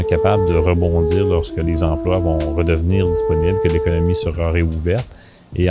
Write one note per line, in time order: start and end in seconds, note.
0.00 0.72 A4
0.73 1.45 G#4
1.47 2.89 E4
2.89 4.34 A4